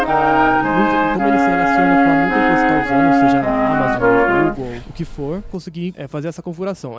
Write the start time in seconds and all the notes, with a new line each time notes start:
0.00 D#4
0.06 A#4 G5
0.61 G#3 C5 G#5
1.17 C#3 C#4 G#4 F5
1.71 C#4
2.27 C4 D#4 F#5
2.83 C#4 F5
3.41 G#3 C4 D#5
3.71 F#4
3.97 A#3 C#4 F4 C#5
4.23 G#3 F4